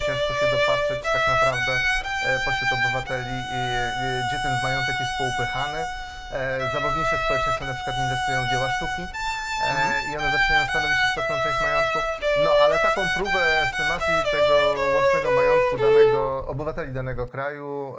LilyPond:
\new Staff \with { instrumentName = "violin" } { \time 4/4 \tempo 4 = 118 d''2 e''4 fis''4 | g''2 fis''2~ | fis''1~ | fis''4 e''2 fis''4~ |
fis''2 a''2 | g''4 fis''4 e''2 | d''4 e''8 fis''8 g''4 fis''8 e''8 | d''4 cis''4 b'4 a'4 | }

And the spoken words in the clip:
ciężko się dopatrzeć tak naprawdę pośród obywateli, gdzie ten majątek jest poupychany. Zamożniejsze społeczeństwa na przykład inwestują w dzieła sztuki, mhm. i one zaczynają stanowić istotną część majątku. No, ale taką próbę estymacji tego łącznego majątku danego, obywateli danego kraju